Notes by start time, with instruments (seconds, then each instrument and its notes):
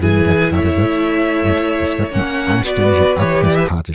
0.00 cello E3, viola E4, violin G#4 G#5
0.52 cello A3, violin C#5 E5
2.10 cello A#3, viola C#4, violin F#5
2.63 cello B3, viola F#4, violin B4 D5
3.17 cello E3, viola G4, violin C#5
3.44 violin D5
3.55 violin E5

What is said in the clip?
dem ihr da gerade sitzt und es wird eine anständige Abrissparty